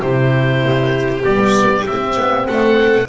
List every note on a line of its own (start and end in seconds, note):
0.00 1.24 C3
0.00 1.23 E4
0.00 2.45 G4
0.00 1.23 C5
1.24 1.87 G3
1.24 1.85 B3
1.24 1.85 D5
1.86 3.05 C4
1.86 2.16 C4
1.86 2.47 E5
2.16 2.47 B3
2.47 3.05 A3
2.47 3.05 A4
2.47 3.05 F#5